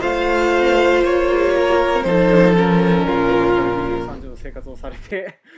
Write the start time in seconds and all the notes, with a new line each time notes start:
0.00 A3 F4 C5 F5
1.03 A#3 C#5
1.55 A#4
2.03 F3 D#4 A4 C5
2.56 C#4 A#4
3.06 A#2 F4